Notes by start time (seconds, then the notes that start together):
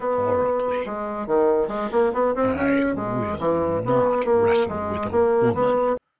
0.00 B3
0.85 G#3
1.26 D#3
1.68 G#3
1.91 A#3
2.13 B3
2.35 C4
2.55 C#4
2.95 G#3
3.39 E3
3.85 B3
4.24 A#3
4.68 G#3
5.11 A#3
5.54 B3